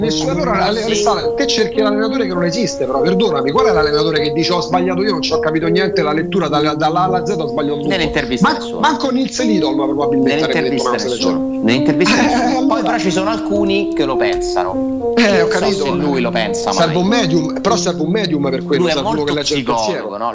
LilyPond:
\new Staff \with { instrumentName = "tuba" } { \time 4/4 \tempo 4 = 102 dis8 f8 fis8 gis8 ais4 c'4 | cis'4 ais4 a4 ais4 | c'4 ais8 gis8 g8 f8 dis4 | ais1 |
dis'4 ais2 c'4 | d'4 dis'2 e'4 | f'4 c'8 ais8 a8 g8 f4 | ais4 c'4 f2 | }